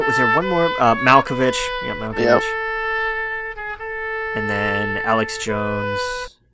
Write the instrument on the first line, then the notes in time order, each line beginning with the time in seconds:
oboe
0.00 A4
0.40 B4
0.84 C#5
1.25 B4
2.12 A4
3.55 G#4
3.78 A4
5.47 B4